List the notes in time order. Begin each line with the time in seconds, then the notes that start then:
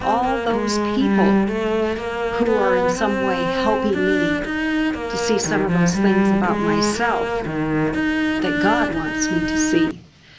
0.00 C4
0.23 A#3
0.52 G#3
0.99 G3
1.48 A3
1.96 A#3
2.46 B3
2.95 C4
3.93 D4
4.44 D#4
4.94 A#3
5.45 D#3
5.68 F3
5.93 G3
6.46 G#3
6.95 A#3
7.45 D#3
7.94 D#4
8.43 D4
8.93 D#4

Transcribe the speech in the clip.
all those people who are in some way helping me to see some of those things about myself that God wants me to see.